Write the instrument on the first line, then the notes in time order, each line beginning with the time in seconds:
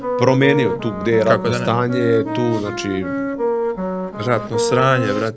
bassoon
0.00 B3
0.40 A#3
0.77 G#3
1.10 F#3
1.87 C#4
2.24 D#4
2.64 F4
3.00 C#4
3.37 A#3
3.76 F#3
4.11 G#3
4.51 A#3
4.86 C4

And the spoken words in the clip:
promenio tu gde je ratno da ne? stanje, tu, znači, Ratno sranje, brate.